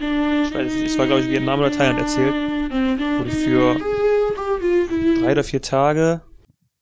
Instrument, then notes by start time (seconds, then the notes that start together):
viola
0.00 D4
0.51 D#4
1.63 D4
2.70 C4
2.98 D4
3.26 D#4
3.80 G#4
4.36 G4
4.61 F4
4.89 E4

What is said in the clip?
ich weiß es nicht, es war, glaube ich, Vietnam oder Thailand erzählt, wo die für drei oder vier Tage